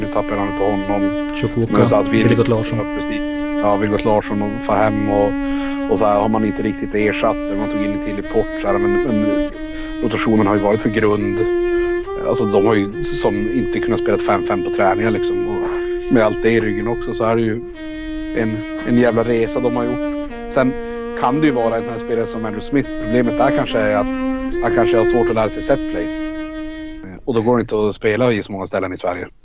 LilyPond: \new Staff \with { instrumentName = "viola" } { \time 4/4 \tempo 4 = 71 d'2 cis'4 d'4~ | d'4 cis'2.~ | cis'16 d'4. dis'8 f'8 d'8 dis'8.~ | dis'4~ dis'16 f'4 g'4 f'8.~ |
f'1~ | f'4 dis'2 d'4 | ais2. dis'8 d'8 | c'4 f'4 dis'2 | }